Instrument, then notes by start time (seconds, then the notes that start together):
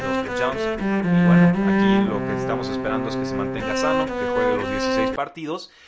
cello
0.00 C4
0.27 B3
0.53 A3
0.79 G3
1.03 F3
1.54 G3
2.05 C3
3.60 C4
4.07 B3
4.61 C4